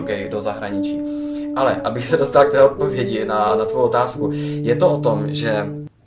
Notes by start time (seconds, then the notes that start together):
0.00 C#4
0.69 D4
1.73 C#4
2.08 B3
2.38 A3
2.76 G3
3.44 A3
4.14 D3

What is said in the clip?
UK do zahraničí. Ale abych se dostal k té odpovědi na, na tvou otázku, je to o tom, že